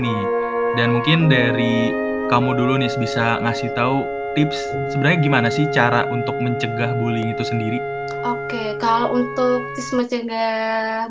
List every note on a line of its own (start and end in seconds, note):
0.00 1.18 A#3
0.00 1.21 F4
0.00 1.18 A#4
0.00 1.18 C#5
1.19 2.34 C4
1.19 2.37 D#4
1.19 9.99 G#4
1.19 2.37 D#5
2.34 4.70 C#4
2.34 9.99 C#4
2.34 8.83 F5
4.72 9.99 C#3
8.83 9.99 C#5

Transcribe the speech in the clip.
nih. Dan mungkin dari kamu dulu nih bisa ngasih tahu tips sebenarnya gimana sih cara untuk mencegah bullying itu sendiri? Oke, kalau untuk tips mencegah